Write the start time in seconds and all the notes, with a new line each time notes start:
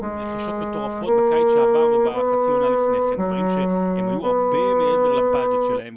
0.00 G#3
1.06 A#3
2.12 B3
3.17 F#3
4.21 B3